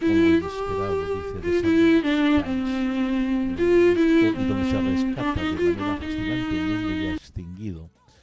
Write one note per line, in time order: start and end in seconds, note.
0.01 0.41 E4
0.41 1.42 G4
1.43 1.63 F4
1.63 2.02 E4
2.02 2.43 D4
2.44 3.55 C4
3.58 3.96 F4
3.96 4.33 E4
4.33 5.14 C4
5.18 5.36 D4
5.36 5.56 D#4
5.57 5.77 F4
5.78 5.99 D4
6.01 7.18 D#4